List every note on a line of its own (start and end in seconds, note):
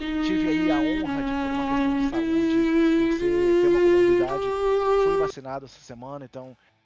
0.00 1.05 D#4
1.05 2.12 C#4
2.12 3.19 E4
3.19 4.27 F4
4.28 5.30 G4